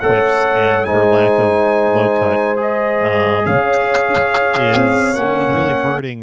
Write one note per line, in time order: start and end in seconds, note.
0.00 0.86 A3
0.00 0.85 A4
0.00 0.87 C#5
0.00 0.84 F#5
0.84 3.43 G#3
0.84 2.56 D#4
0.84 3.44 C5
0.84 2.56 G#5
2.56 5.13 G#4
2.56 3.45 D#5
3.45 4.74 C#4
3.45 5.99 C#5
3.45 5.14 F5
4.74 5.15 C4
5.14 5.99 A#3
5.14 5.99 C#4
5.14 5.99 F#5